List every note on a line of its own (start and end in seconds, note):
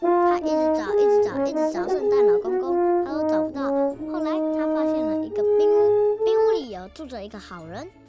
0.02 0.41 F4
0.41 0.85 D#4
0.86 1.31 G#4
1.31 1.52 C#4
1.52 1.74 D#4
1.74 1.85 F4
1.87 1.98 F#4
1.99 2.43 G#4
2.44 2.64 F#4
2.64 3.07 F4
3.07 3.51 D#4
3.53 3.97 C#4
3.98 5.30 D#4
5.30 6.17 G#4
6.17 6.61 A4